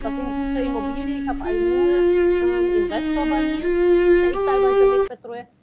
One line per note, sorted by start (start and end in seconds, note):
0.01 1.45 C#4
1.45 2.89 F4
2.89 3.61 D#4
3.62 4.33 F4
4.33 5.06 G4